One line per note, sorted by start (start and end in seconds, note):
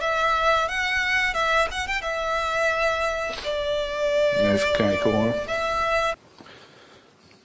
0.00 0.68 E5
0.68 1.34 F#5
1.34 1.68 E5
1.71 1.87 F#5
1.87 2.01 G5
2.01 3.37 E5
3.43 5.47 D5
5.47 6.14 E5